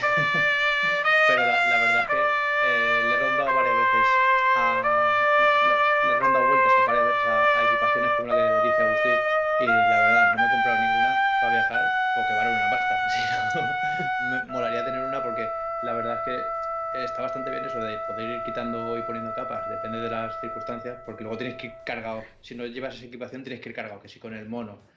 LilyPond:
\new Staff \with { instrumentName = "trumpet" } { \time 4/4 \tempo 4 = 87 d''4. dis''8 f''4 d''4~ | d''4 c''2 d''4~ | d''4 c''4 d''2 | dis''2 f''4 g''4~ |
g''4 fis''2.~ | fis''4 e''2.~ | e''1~ | e''1 | }